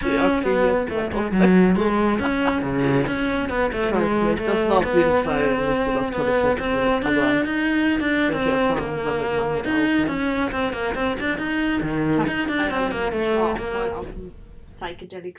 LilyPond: \new Staff \with { instrumentName = "cello" } { \time 4/4 \tempo 4 = 137 cis'4 b4 a8 gis8 fis4 | gis4 cis'4 cis4 cis'4 | b8 a8 gis4 a4 b4 | c'2 b4 c'4 |
d'4 dis'4~ dis'16 d'8. c'4 | ais2 dis'4 cis'4 | c'8 ais8 c'8 d'8 dis'4 dis4 | dis'8 d'8 c'8 ais8 a4 ais4 | }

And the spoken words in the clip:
so, ja, okay, hier hast du meinen Ausweis. So. ich weiß nicht. Das war auf jeden Fall nicht so das tolle Festival. Aber solche Erfahrungen sammelt man halt auch, ne? ja. Ich hab, ähm, ich war auch mal auf dem Psychedelic